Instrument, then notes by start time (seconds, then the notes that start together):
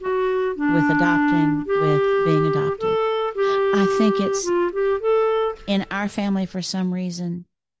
clarinet
0.00 F#4
0.55 D4
1.65 G4
2.78 A4
3.34 G4
4.43 F4
4.72 G4
4.99 A4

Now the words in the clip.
with adopting with being adopted. I think it's in our family for some reason,